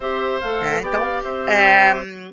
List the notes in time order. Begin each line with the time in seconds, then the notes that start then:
0.00 C4 G4 C5 E5
0.40 A3 A4 F5
0.81 B3 G4 D5 G5
1.02 F5
1.23 C4 C5 E5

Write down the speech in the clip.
É, então, é,